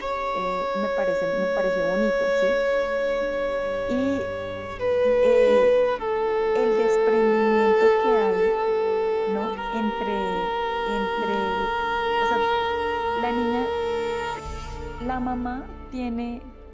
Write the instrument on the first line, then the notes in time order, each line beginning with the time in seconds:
violin
0.00 C#5
4.78 B4
5.98 A4
9.56 A#4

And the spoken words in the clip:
eh, me, parece, me pareció bonito, ¿sí? Y eh, el desprendimiento que hay, ¿no? Entre, entre, o sea, la niña, la mamá tiene,